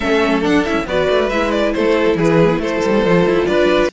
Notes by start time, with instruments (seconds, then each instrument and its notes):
0.00 cello A3, viola C#4, violin A4 E5
0.41 viola D4, cello D4, violin F#5
0.64 cello C#4, viola E4, violin E5
0.86 cello B3, viola F#4, violin B4 D5
1.09 cello A3
1.29 cello G#3, viola E4, violin E5
1.51 violin D5
1.73 cello A3, violin A4 C5
2.14 cello E3, violin G#4 B4
2.58 cello A3, violin A4 C5
2.84 cello G3
3.06 cello F3, viola F4
3.25 cello E4
3.45 cello D4, violin B4 D5